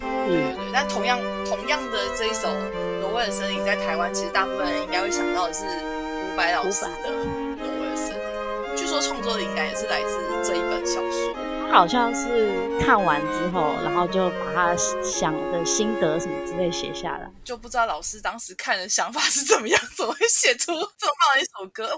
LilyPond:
<<
  \new Staff \with { instrumentName = "violin" } { \time 4/4 \tempo 4 = 111 c''4 d''2 e''4~ | e''4 d''2. | dis''4 f''4 g''2~ | g''2 dis''2 |
f''4 dis''2 f''4 | cis''4 dis''4 f''4. fis''8 | gis''8 fis''8 f''4 dis''2 | cis''1 | }
  \new Staff \with { instrumentName = "flute" } { \time 4/4 g'8 fis'8 b'2 c''4~ | c''2 b'2 | c''4 ais'2.~ | ais'2 gis'4 c''4 |
cis''2 c''2 | ais'4 gis'2 ais'4 | c''4 cis''4. c''16 ais'16 c''4 | gis'1 | }
  \new Staff \with { instrumentName = "viola" } { \time 4/4 c'4 g'2. | a'2 g'2~ | g'4 f'4 dis'2~ | dis'4 cis'4 dis'4 gis'4~ |
gis'4 ais'4 gis'4 f'4~ | f'4 dis'4 cis'2 | dis'4 cis'8 f'8 ais'4 gis'8 fis'8 | f'1 | }
  \new Staff \with { instrumentName = "bassoon" } { \time 4/4 a4 g2 c'8 b8 | a8 g8 f4 g2 | c'8 d'8 dis'8 d'8 dis'2~ | dis'4 ais4 c'4 gis4 |
cis'4 g4 gis4 a4 | ais4 c'4 cis'4 ais4 | gis4 ais8 gis8 fis4 gis4 | cis1 | }
>>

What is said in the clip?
对对对，但同样同样的这一首《挪威的森林》在台湾，其实大部分人应该会想到的是伍佰老师的《挪威的森林》。据说创作的灵感也是来自这一本小说。他好像是看完之后，然后就把他想的心得什么之类写下来，就不知道老师当时看的想法是怎么样， 怎么会写出这么棒的一首歌？